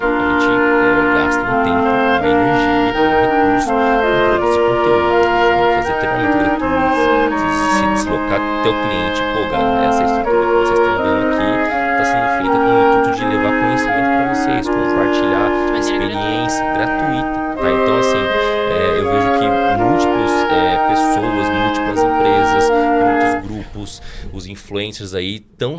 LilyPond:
<<
  \new Staff \with { instrumentName = "flute" } { \time 4/4 \tempo 4 = 82 ais'2 f''2 | g''4 f''8 dis''8 d''4 f''4 | g''4 gis''16 g''16 gis''8 ais''4 gis''4~ | gis''4 f''4 cis''4 dis''4 |
f''4 g''4 gis''4 f''8 fis''8 | gis''2 g''2 | dis''2 f''4. gis''8 | g''4 gis''4 g''4 f''4 | }
  \new Staff \with { instrumentName = "oboe" } { \time 4/4 f'2~ f'8 c''8 ais'4~ | ais'4 c''4 ais'2~ | ais'4 c''4 cis''4 c''4~ | c''2 ais'4. gis'8~ |
gis'4 ais'4 gis'2 | ais'1 | c''2 cis''8 c''8 ais'4~ | ais'4 c''4 ais'4. gis'8 | }
  \new Staff \with { instrumentName = "clarinet" } { \time 4/4 d'2 c'4 d'4 | dis'8 d'8 c'8 f'2~ f'8 | dis'1~ | dis'4 c'4 f'4 dis'4 |
cis'2 dis'4 cis'8 dis'8 | f'2 dis'2 | g'4 gis'2 f'4 | dis'2. d'4 | }
  \new Staff \with { instrumentName = "bassoon" } { \time 4/4 ais2 a4 ais4 | dis4 a4 ais2 | dis'8 d'8 c'8 ais8 gis8 g8 gis4~ | gis4 a4 ais4 c'4 |
cis'4 ais4 c'4 cis'4 | d'2 dis'2 | c'4 gis4 cis'4 d'4 | dis'4 gis4 ais2 | }
>>